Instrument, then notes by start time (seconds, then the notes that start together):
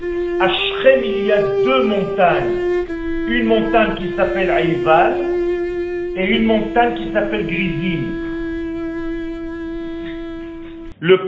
viola
0.00 F4
0.57 G4
2.28 F4
2.87 E4
4.00 F4
6.31 E4